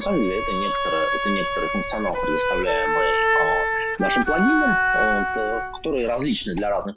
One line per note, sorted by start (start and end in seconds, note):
0.00 2.12 C#5
2.13 2.65 B4
2.65 3.98 A4
3.99 4.25 G4
4.25 5.84 F#4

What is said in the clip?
самом деле, это, некоторое, это некоторый функционал, предоставляемый а, нашим плагином, вот, который различный для разных